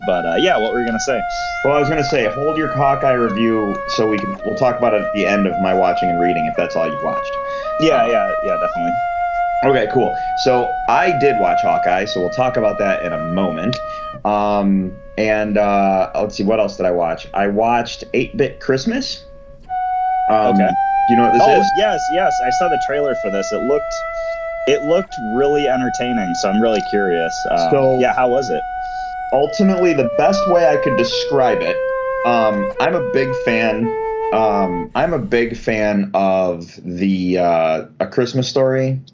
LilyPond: \new Staff \with { instrumentName = "flute" } { \time 4/4 \tempo 4 = 55 fis''4 f''4 dis''4 cis''4 | dis''4 f''4 cis''4 dis''4 | f''4 fis''4 f''4 dis''4~ | dis''4 cis''2.~ |
cis''2 fis''4 g''4 | fis''4 e''2 fis''4~ | fis''2. e''8 d''8 | c''8 b'8 c''4 b'4 a'4 | }